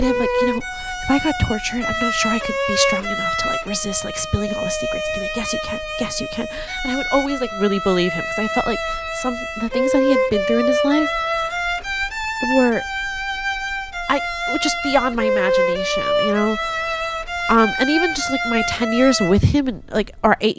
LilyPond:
\new Staff \with { instrumentName = "violin" } { \time 4/4 \tempo 4 = 99 b'4 fis''2 e''4 | cis''4 e''4 dis''2~ | dis''2. fis''4 | e''1 |
c''4 d''4 e''4 f''8 g''8 | a''4 g''2 f''4~ | f''4 c''4 d''4 e''4~ | e''8 f''8 g''4 f''4 e''4 | }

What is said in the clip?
to him, like, you know, if I got tortured, I'm not sure I could be strong enough to like resist like spilling all the secrets. And he'd be like, yes, you can. Yes, you can. And I would always like really believe him because I felt like some, the things that he had been through in his life were, I, just beyond my imagination, you know? Um, and even just like my 10 years with him and like, or eight